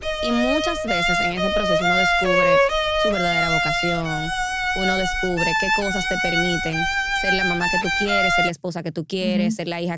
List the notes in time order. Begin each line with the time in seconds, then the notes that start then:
0.02 D#5
0.87 F5
1.37 D#5
1.81 F5
2.24 C#5
2.69 D#5
3.12 F5
4.04 F#5
5.36 A5
5.81 F#5
6.72 G5
7.60 A5
7.84 G5
8.07 F5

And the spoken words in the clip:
Y muchas veces en ese proceso uno descubre su verdadera vocación, uno descubre qué cosas te permiten ser la mamá que tú quieres, ser la esposa que tú quieres, ser la hija